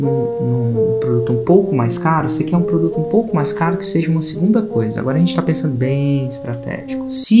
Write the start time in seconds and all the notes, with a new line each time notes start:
0.01 A#3
0.73 A3
1.46 G3
1.80 F3
2.18 D#3
2.57 G#3
2.90 A#3
3.27 G#3
3.63 G3
3.98 D#3
4.34 G#3
4.70 A#3
5.07 C4
5.80 C#4
6.88 C4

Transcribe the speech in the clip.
num, num, produto um pouco mais caro, você quer um produto um pouco mais caro que seja uma segunda coisa. Agora a gente está pensando bem estratégico. Se